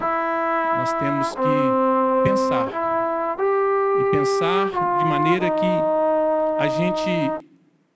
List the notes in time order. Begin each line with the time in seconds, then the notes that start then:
0.00 E4
1.36 C4
2.72 E4
3.37 G4
4.72 F4
5.39 D#4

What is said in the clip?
nós temos que pensar. E pensar de maneira que a gente